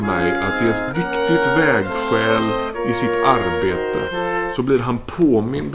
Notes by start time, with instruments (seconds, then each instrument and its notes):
0.00 bassoon C#4, horn F4, oboe G#4 F5
0.48 bassoon C4, horn D#4
0.92 bassoon A#3, horn C#4, oboe A#4 F#5
1.80 horn C4, oboe C5 F5
1.87 bassoon A3
2.28 oboe D#5
2.73 bassoon A#3, horn F4, oboe A#4 C#5
3.64 bassoon D#3, horn F#4, oboe C5
4.10 bassoon F3, horn F4, oboe A4